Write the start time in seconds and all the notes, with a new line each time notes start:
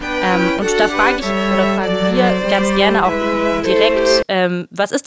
0.00 B3 D4 B4 G5
0.28 C#4 E4
0.60 D4 F#4 A4 F#5
0.89 G4 B4
1.19 G3 A4 C#5 E5
1.81 F#3 D5
2.13 C5
2.43 G3 G4
3.02 G#3 E4 B4 E5
3.62 A3 A4 C5
3.93 G4